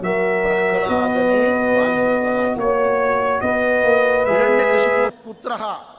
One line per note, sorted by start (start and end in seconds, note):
0.00 0.85 F#3
0.00 4.25 F#4
0.00 0.88 A#4
0.00 0.87 E5
0.88 2.56 B3
0.88 2.57 B4
0.88 2.58 D#5
2.56 3.40 A#3
2.56 3.40 C#5
2.56 3.43 C#5
3.40 3.83 B3
3.40 5.10 B4
3.40 4.25 D#5
3.83 4.25 A#3
4.25 5.09 G#3
4.25 5.10 G#4
4.25 5.09 E5